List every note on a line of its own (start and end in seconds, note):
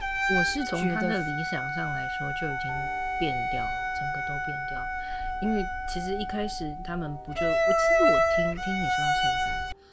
0.00 0.58 G5
0.58 7.35 F#5
7.35 8.53 E5
8.56 9.72 F#5